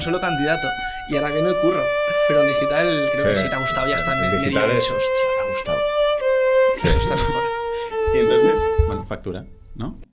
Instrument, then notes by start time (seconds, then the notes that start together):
violin
0.00 F#5
1.12 D5
3.34 E5
4.51 C5
5.65 D5
6.20 C5
6.78 A#4
7.89 A4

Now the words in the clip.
solo candidato. Y ahora viene el curro. Pero en digital creo que sí te ha gustado, ya está En me- digital medio es, ostras, me ha gustado. Eso está mejor. Y entonces, bueno, factura, ¿no?